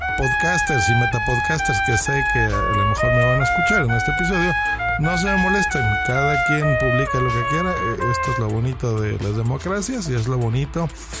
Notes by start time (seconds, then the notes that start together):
0.00 F#5
0.22 G#5
0.67 G5
1.11 G#5
1.58 G5
2.04 G#5
2.51 C#5
2.96 D#5
3.39 F5
3.87 F#5
4.32 G#5
4.78 F5
5.02 F#5
5.25 G#5
5.70 F#5
6.14 F5
6.61 D#5
7.06 C#5
7.99 C5